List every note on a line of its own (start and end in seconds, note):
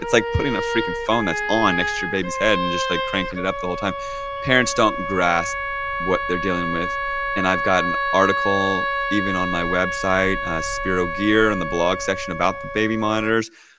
0.00 1.09 A#4
1.09 2.20 G#4
2.23 3.34 C5
3.34 13.34 C#5